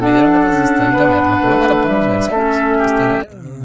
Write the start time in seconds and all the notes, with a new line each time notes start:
0.00 D4 A4 F#5
0.46 C#4
0.92 B3 B4
1.41 A3
1.84 G3 E5
2.29 A3 C#4 A4
2.78 G4